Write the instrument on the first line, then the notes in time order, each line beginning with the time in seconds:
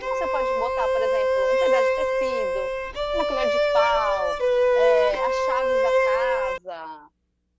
violin
0.00 C5
2.95 D5
4.40 B4
5.14 C5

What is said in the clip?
Então você pode botar, por exemplo, um pedaço de tecido, uma colher de pau, é, as chaves da casa,